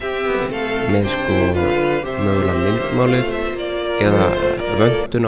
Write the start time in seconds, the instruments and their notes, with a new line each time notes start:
0.00 viola C4, cello C4, violin G4 E5
0.25 cello B3
0.49 cello A3, violin A4 F5
1.01 cello C3, viola D4, violin C5 G5
1.28 viola E4
1.52 cello D3, viola F4, violin B4 F5
2.01 cello C3, viola G4, violin C5 E5
2.50 cello C4
2.77 cello A#3
3.03 cello A3, viola F4, violin F5
3.30 violin E5
3.52 cello A#3, violin D5
3.83 violin A#4
4.05 cello F3, violin A4 C5
4.30 cello A3, violin C5
4.57 cello A#3, violin A#4 D5
4.83 violin A4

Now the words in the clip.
með sko mögulega myndmálið eða vöndun